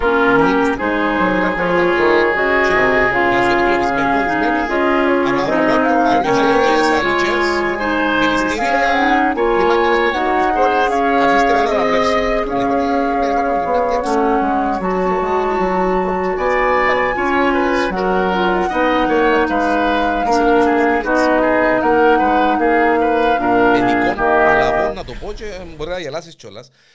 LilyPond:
<<
  \new Staff \with { instrumentName = "flute" } { \time 4/4 \tempo 4 = 77 ais'4 c''4 cis''4 dis''4 | f''2 dis''8 cis''8 dis''8 f''8 | g''4 gis''2 f''8 fis''8 | gis''4 fis''4 f''4 dis''4 |
f''2 fis''4 a''4~ | a''4 gis''2 fis''4~ | fis''4 f''2 dis''4 | fis''4 f''2 dis''4 | }
  \new Staff \with { instrumentName = "oboe" } { \time 4/4 f'8 g'8 gis'2.~ | gis'1 | cis''2 c''4 gis'4 | cis''4. c''8 cis''4 dis''4 |
cis''1~ | cis''4 d''4 cis''8 b'8 ais'4 | dis''8 cis''8 b'4 ais'8 gis'8 fis'8 gis'8 | ais'8 b'8 gis'8 b'8 ais'8 gis'8 g'4 | }
  \new Staff \with { instrumentName = "clarinet" } { \time 4/4 cis'4 dis'4 f'4 fis'4 | f'4 cis'8 dis'8 f'4 dis'4 | cis'8 dis'8 f'4 dis'4 cis'8 dis'8 | f'4 fis'8 gis'2~ gis'8~ |
gis'2 cis'4 fis'4~ | fis'2 f'4 fis'8 f'8 | dis'2 d'4 dis'4~ | dis'2 d'4 ais4 | }
  \new Staff \with { instrumentName = "bassoon" } { \time 4/4 ais4 gis8 fis8 f8 dis8 cis8 c8 | cis2 cis'4 c'4 | ais4 gis2 cis'4 | ais4 dis'4 cis'4 c'4 |
cis'4. b8 a8 gis8 fis8 gis8 | fis4 b4 cis'4 fis4 | b8 ais8 gis4 ais4 b4 | ais8 gis8 ais4 ais,4 dis4 | }
>>